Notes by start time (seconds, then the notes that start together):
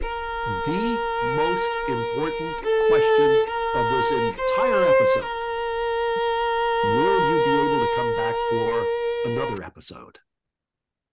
0.02 A#4
2.63 A4
3.47 A#4
4.37 C5
5.21 A#4